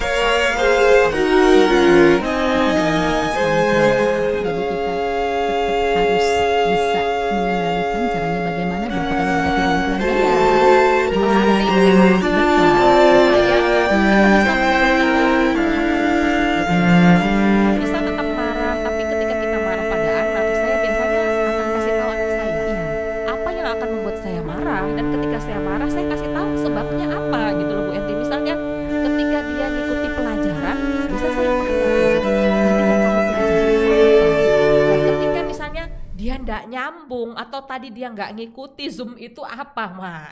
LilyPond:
<<
  \new Staff \with { instrumentName = "violin" } { \time 4/4 \tempo 4 = 54 f''4 fis''4 gis''2 | f''1 | fis''4 a''4 ais''4 a''4 | g''2 f''2 |
e''1~ | e''2 fis''2~ | fis''1~ | fis''4 e''4. d''4. | }
  \new Staff \with { instrumentName = "violin" } { \time 4/4 cis''8 c''8 ais'4 dis''4 c''4 | cis''1~ | cis''4 c''4 ais'8 c''8 d''4~ | d''4 c''8 ais'8 a'2~ |
a'1~ | a'1~ | a'1 | b'2 a'2 | }
  \new Staff \with { instrumentName = "viola" } { \time 4/4 ais'8 gis'8 fis'8 f'8 dis'4 gis'4~ | gis'1 | cis'4 fis'4 g'4 f'4~ | f'8 e'16 d'16 e'2 d'4~ |
d'4 cis'2.~ | cis'2 d'2~ | d'1~ | d'2 cis'4 fis'4 | }
  \new Staff \with { instrumentName = "cello" } { \time 4/4 ais4 dis'8 cis'8 c'8 ais8 gis4 | cis'1 | ais4 a4 g8 fis8 d'8 c'8 | ais8 g8 c'4 d'4 f8 g8 |
a1~ | a2 d2~ | d2 d'4. cis'8 | b8 a8 g4 a4 d4 | }
>>